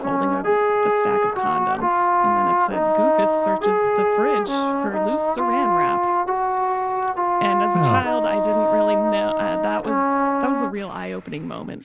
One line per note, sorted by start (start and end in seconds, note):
0.00 0.44 C#4
0.44 1.34 G#4
1.35 1.80 F#4
1.80 2.70 F4
2.71 3.61 D#4
3.61 4.47 G#4
4.47 4.91 C#4
4.93 5.37 D#4
5.37 6.27 F4
6.27 7.16 F#4
7.16 8.04 F4
8.04 9.83 D#4
9.84 10.73 C#4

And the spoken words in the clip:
holding a, a stack of condoms, and then it said Goofus searches the fridge for loose Saran wrap. And as a Wow. child, I didn't really know uh, that was that was a real eye opening moment